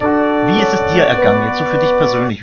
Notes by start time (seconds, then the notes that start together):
0.00 D4 F#4 A4 D5
0.56 C#4
1.15 B3 B4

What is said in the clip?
Wie ist es dir ergangen, jetzt so für dich persönlich?